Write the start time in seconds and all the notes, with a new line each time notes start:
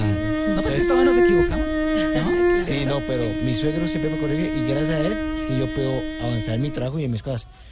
0.00 D#4
0.75 F4
1.49 D#4
2.25 F4
2.67 D#4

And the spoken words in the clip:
No, pues Entonces- que todos nos equivocamos, ¿no? Sí, no, pero mi suegro siempre me corrige y gracias a él es que yo puedo avanzar en mi trabajo y en mis cosas.